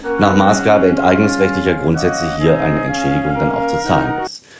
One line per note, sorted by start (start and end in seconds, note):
0.00 0.25 A#3
0.00 1.90 C#4
0.00 0.95 F#4
0.00 0.50 A#4
0.25 0.48 B3
0.49 2.39 C#4
0.49 1.93 G#4
0.95 1.90 F4
1.92 2.41 A#3
1.92 2.39 F#4
1.92 2.87 D#5
2.39 2.87 C4
2.39 2.89 D#4
2.39 3.34 G#4
2.87 3.33 C#4
2.87 3.82 C#4
2.87 3.82 F5
3.33 3.81 A#3
3.33 4.27 A#4
3.82 4.17 D#4
3.82 4.27 D#4
3.82 4.27 F#5
4.17 4.27 F#4